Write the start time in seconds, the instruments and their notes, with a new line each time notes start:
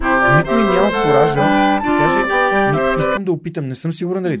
0.00 bassoon C3, clarinet E4, oboe G4, flute C5
0.20 clarinet F4, flute D5
0.44 bassoon C4, clarinet G4, oboe C5, flute E5
0.66 bassoon B3
0.89 bassoon A3, clarinet A4, flute F#5
1.35 bassoon G3, clarinet D4, oboe B4, flute G5
1.79 bassoon D4, clarinet F4, oboe D5, flute A5
2.04 bassoon C4
2.25 bassoon B3, clarinet G4, flute G5
2.50 bassoon G3
2.72 bassoon C4, oboe C5, flute E5
2.98 oboe B4, flute D5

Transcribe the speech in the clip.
Никой няма коража да каже, ми искам да опитам, не съм сигурен дали mm-hmm.